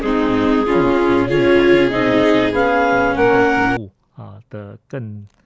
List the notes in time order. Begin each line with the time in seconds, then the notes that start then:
0.00 G#3 C4 D#4 G#4
0.66 C#3 C#4 F4
1.26 C#4 F4 G#4 C#5
1.89 C4 D#4 D#5
2.51 B3 C#4 F5
3.15 A#3 A#4 F#5